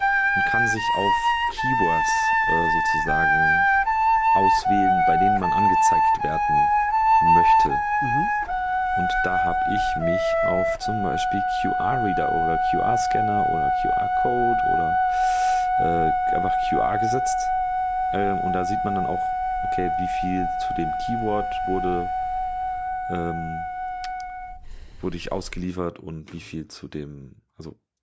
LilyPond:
\new Staff \with { instrumentName = "flute" } { \time 4/4 \tempo 4 = 78 g''4 ais''4 a''2 | g''4 a''4 fis''4 a''4 | gis''4 a''4 gis''4 fis''4~ | fis''4 e''4 fis''2~ |
fis''1~ | fis''1~ | fis''1~ | fis''1 | }